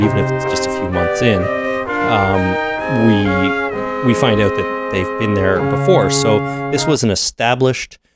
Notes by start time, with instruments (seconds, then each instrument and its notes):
0.00 double bass C3, trombone D#4, horn G4, trumpet C5
0.47 double bass C4
0.91 double bass B3, trombone G4, trumpet D5, horn D5
1.40 double bass C4, trumpet D#5
1.63 horn C5
1.85 double bass D4, trombone F4, horn A#4, trumpet F5
2.30 trombone D#4, double bass D#4, trumpet G5
2.79 double bass C4, horn G#4, trumpet G#5
3.25 trombone C#4, double bass C#4, trumpet F5
3.70 double bass G#3, trombone C4, trumpet D#5
5.57 double bass C#3, trombone C#4, trumpet F5
6.77 trombone D#4